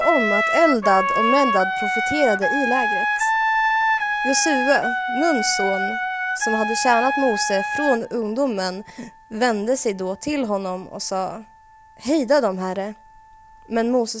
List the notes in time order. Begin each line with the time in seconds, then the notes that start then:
0.00 E5
0.82 C#5
1.59 F#5
2.40 G#5
3.19 A5
3.99 G#5
4.81 F#5
6.39 G#5
7.99 A5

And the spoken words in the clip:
om att Eldad och Medad profeterade i lägret. Josua, Nuns son, som hade tjänat Mose från ungdomen vände sig då till honom och sa Hejda dem, Herre. Men Mose